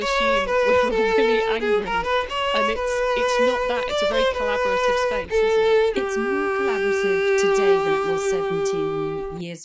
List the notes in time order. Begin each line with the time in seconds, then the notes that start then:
0.00 C#5
0.46 B4
0.90 A4
1.59 G#4
1.86 A#4
2.03 B4
2.29 C#5
2.75 B4
3.88 D5
4.11 C5
4.33 B4
5.30 A4
5.93 G4